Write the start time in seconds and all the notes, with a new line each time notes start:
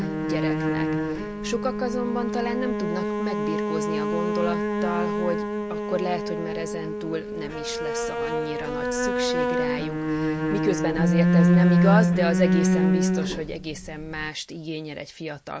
0.00 D#3
1.17 G#3
7.50 A#3
8.64 B3
9.79 D#3
10.97 F3
12.14 F#3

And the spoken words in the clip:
gyereknek. Sokak azonban talán nem tudnak megbirkózni a gondolattal, hogy akkor lehet, hogy már ezentúl nem is lesz annyira nagy szükség rájuk, miközben azért ez nem igaz, de az egészen biztos, hogy egészen mást igényel egy fiatal